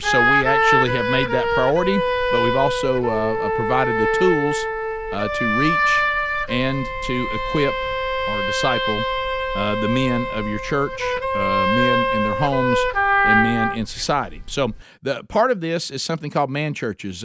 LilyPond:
\new Staff \with { instrumentName = "oboe" } { \time 4/4 \tempo 4 = 139 gis'4 a'4 b'4 ais'4 | b'2. a'4~ | a'1 | d''2. c''4~ |
c''1~ | c''1~ | c''4. b'8 c''2~ | c''4 b'4 g'2 | }